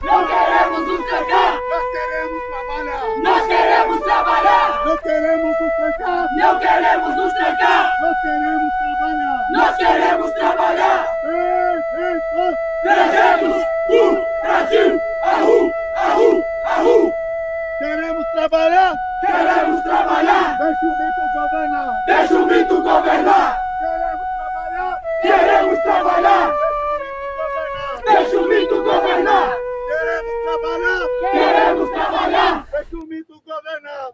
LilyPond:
\new Staff \with { instrumentName = "flute" } { \time 4/4 \tempo 4 = 60 cis''4 b'2 a'4 | d''4 e''4 fis''2~ | fis''2 e''2~ | e''1~ |
e''2~ e''8 fis''4.~ | fis''1~ | fis''4 e''4 d''4 cis''4 | b'2 ais'4 b'4 | }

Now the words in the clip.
Não queremos nos trancar! Nós queremos trabalhar! Nós queremos trabalhar! Não queremos nos trancar! Não queremos nos trancar! Nós queremos trabalhar! Nós queremos trabalhar! 300! 300 do Brasil! Arru! Arru! Arru! Queremos trabalhar! Queremos trabalhar! Deixa o mito governar! Deixa o mito governar! Queremos trabalhar! Queremos trabalhar! Deixa o governar! Deixa o mito governar! Queremos trabalhar! Queremos trabalhar! Deixa o mito governar!